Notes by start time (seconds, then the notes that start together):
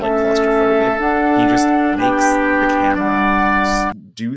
0.00 A3 C#4 A4 E5
0.97 D4 F#5
1.97 B3 G4 G5
2.94 G3 D5 F#5